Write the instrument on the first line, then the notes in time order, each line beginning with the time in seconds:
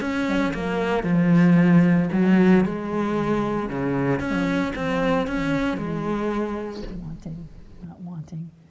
cello
0.00 C#4
0.53 A#3
1.03 F3
2.12 F#3
2.65 G#3
3.69 C#3
4.19 C#4
4.75 C4
5.27 C#4
5.77 G#3